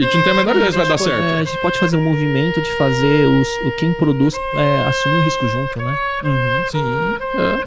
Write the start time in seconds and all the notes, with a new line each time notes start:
0.01 C5
0.47 A#4
0.72 C5
0.96 C#5
1.44 C5
1.91 A#4
4.32 C5
5.78 C#5
6.23 C5
6.73 A#4
7.19 C5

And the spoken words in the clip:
A gente não tem a menor ideia se vai dar pode- certo. é, a gente pode fazer um movimento de fazer os, o quem produz é, assumir o risco junto, né? Uhum. Sim, é.